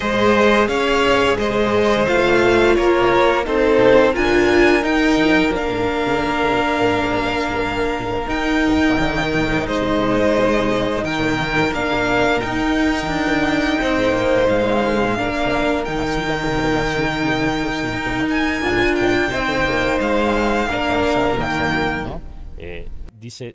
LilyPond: <<
  \new Staff \with { instrumentName = "violin" } { \time 4/4 \tempo 4 = 87 dis''4 f''4 dis''4 f''4 | cis''4 c''4 gis''4 g''4 | f''1 | g''2 dis''2 |
g''4 f''4 g''2~ | g''4 f''2 g''4~ | g''2~ g''8 gis''4 g''8~ | g''4 f''2 g''4 | }
  \new Staff \with { instrumentName = "violin" } { \time 4/4 c''4 cis''4 c''2 | ais'4 a'4 ais'2~ | ais'1~ | ais'2 c''2 |
ais'1 | c''2 ais'2~ | ais'1 | c''2 ais'2 | }
  \new Staff \with { instrumentName = "viola" } { \time 4/4 gis'2. f'4~ | f'4 dis'4 f'4 dis'4 | d'1 | dis'1~ |
dis'4 d'4 dis'2~ | dis'2 d'4 dis'4~ | dis'2. f'4 | dis'2 d'4 ais4 | }
  \new Staff \with { instrumentName = "cello" } { \time 4/4 gis4 cis'4 gis4 a4 | ais4 c'4 d'4 dis'4 | ais1 | dis'4 dis4 gis2 |
dis4 ais4 dis'4 d'4 | c'8 ais8 gis4 ais4 dis4~ | dis2 dis'4 d'4 | c'8 ais8 gis4 ais4 dis4 | }
>>